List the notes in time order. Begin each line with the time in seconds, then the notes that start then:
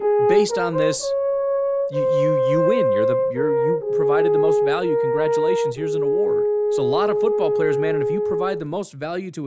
0.00 G#4
0.49 A#4
0.72 C5
0.99 C#5
1.92 C5
3.35 A#4
3.81 G#4
4.77 A#4
5.76 G#4